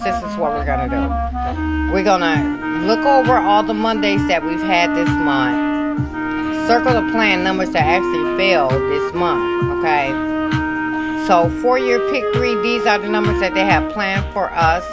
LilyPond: \new Staff \with { instrumentName = "clarinet" } { \time 4/4 \tempo 4 = 138 ais8 gis8 ais8 b8 cis'8 ais8 b8 dis'8~ | dis'4 d'4 dis'2~ | dis'4 d'4 dis'4 d'4~ | d'2 dis'2~ |
dis'2 f'2 | g'4 f'2 dis'4~ | dis'2. g'4 | gis'2 f'4 dis'4 | }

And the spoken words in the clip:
this is what we're gonna do. We're gonna look over all the Mondays that we've had this month. Circle the plan numbers that actually failed this month. Okay. So for your pick three, these are the numbers that they have planned for us,